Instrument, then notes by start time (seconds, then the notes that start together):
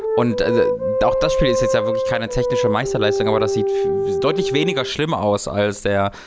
horn
0.00 A4
0.27 B4
0.78 C5
2.25 B4
2.81 G4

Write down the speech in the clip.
und äh, auch das Spiel ist jetzt ja wirklich keine technische Meisterleistung, aber das sieht deutlich weniger schlimm aus als der